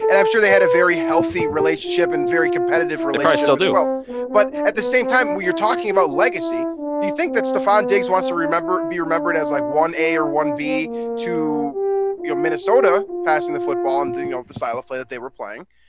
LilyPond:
\new Staff \with { instrumentName = "horn" } { \time 4/4 \tempo 4 = 133 a'4 b'4 e'4 a'8 g'8 | f'2~ f'8 e'8 d'4 | c'4 b8 c'8 d'8 b8 c'8 d'8 | e'8 f'8 g'8 f'8 e'4 d'4 |
c'4 b4 c'8 d'8 e'4 | d'2 e'4 d'8 c'8 | ais2 g'4 f'4 | g'4 f'2. | }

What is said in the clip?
And I'm sure they had a very healthy relationship and very competitive relationship. still do. Well, but at the same time, when you're talking about legacy, do you think that Stefon Diggs wants to remember be remembered as like one A or one B to you know Minnesota passing the football and you know the style of play that they were playing,